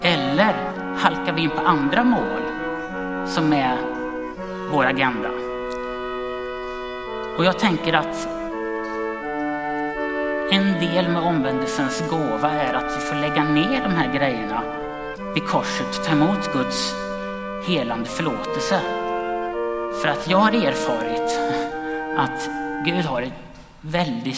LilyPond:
<<
  \new Staff \with { instrumentName = "flute" } { \time 4/4 \tempo 4 = 83 fis'8 gis'8 ais'4 b'2 | ais'4 b'4 cis''4 dis''4~ | dis''2~ dis''8. e''4 cis''16~ | cis''8. fis''4 d''4 e''4~ e''16~ |
e''8. fis''2.~ fis''16~ | fis''4 d''2.~ | d''4 dis''4 f''4 d''4 | dis''4 f''4 g''2 | }
  \new Staff \with { instrumentName = "oboe" } { \time 4/4 cis'4 fis'2.~ | fis'2 ais'4 b'4~ | b'2.~ b'8. a'16~ | a'2.~ a'8. cis''16~ |
cis''8. d''2.~ d''16~ | d''8 c''8 b'2.~ | b'4 c''2 ais'4~ | ais'1 | }
  \new Staff \with { instrumentName = "clarinet" } { \time 4/4 ais8 b8 cis'4 dis'2 | cis'4 dis'4 fis'2~ | fis'2~ fis'8. e'4~ e'16~ | e'8. d'4 fis'4 e'4 a'16~ |
a'1~ | a'4 g'2.~ | g'2 f'2 | dis'4. d'8 dis'4 d'4 | }
  \new Staff \with { instrumentName = "bassoon" } { \time 4/4 fis2 dis8 cis8 dis8 e8 | fis4 b,4 fis4 b,4~ | b,4.~ b,16 a4 gis4 a16~ | a8. d4 d'4 cis'4 a16~ |
a8. d'2.~ d'16 | d4 g2.~ | g4 c'8 ais8 a4 ais8 gis8 | g8 dis8 ais4 dis2 | }
>>